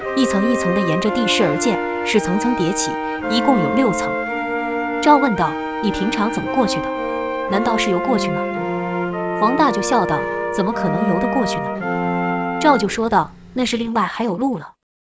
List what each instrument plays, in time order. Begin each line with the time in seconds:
0.00 double bass C4, clarinet G4, saxophone C5, trumpet D#5
1.04 double bass D4, clarinet F4, trumpet F5
1.59 saxophone A#4
2.13 double bass D#4, clarinet D#4, trumpet G5
3.21 double bass A3, saxophone C5, trumpet F5
4.25 double bass A#3, clarinet D4, saxophone A#4
5.32 double bass D#4, clarinet D#4, trumpet G5
5.87 double bass D4
6.44 double bass C4, saxophone C5
6.95 double bass A#3
7.48 double bass A3, clarinet F4, trumpet F5
8.02 double bass G3
8.53 double bass F3, saxophone A#4
9.09 saxophone A4, trumpet D#5
9.61 double bass A#3, saxophone A#4, trumpet D5
10.17 double bass G#3
10.69 double bass G3, clarinet A#3, trumpet D#5
11.78 double bass F3, clarinet C4, saxophone A4, trumpet F5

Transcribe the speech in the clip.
一层一层的沿着地势而建，是层层叠起，一共有六层。赵问道：“你平常怎么过去的？难道是游过去吗？”黄大就笑道：“怎么可能游得过去呢？”赵就说道：“那是另外还有路了。”